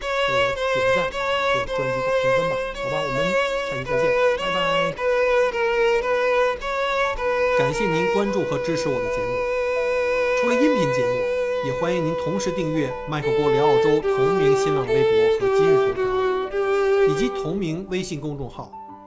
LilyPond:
\new Staff \with { instrumentName = "violin" } { \time 4/4 \tempo 4 = 109 cis''4 c''4 cis''4 c''4~ | c''4 cis''2 b'4 | cis''4 b'4 ais'4 b'4 | cis''4 b'4 ais'4 b'4~ |
b'1~ | b'1 | a'4. g'4. a'4 | g'4 fis'4 g'2 | }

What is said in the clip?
给我点赞，给我专辑的评分吧，好吧，我们下期再见，拜拜。感谢您关注和支持我的节目，除了音频节目，也欢迎您同时订阅“麦克锅聊澳洲”同名新浪微博和今日头条，以及同名微信公众号，